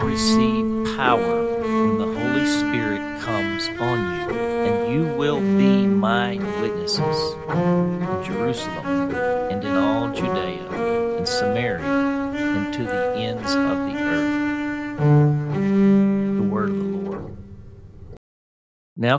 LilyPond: \new Staff \with { instrumentName = "double bass" } { \time 4/4 \tempo 4 = 112 a2 ais4 a4 | d'2 e'4 f'4 | ais2 g2 | gis4 dis4 f4 fis8 ais8 |
dis'8 cis'8 b4 cis'4 fis4 | ais4 b4 cis'4 d'4 | b4 cis'4 d'2 | d4 g2. | }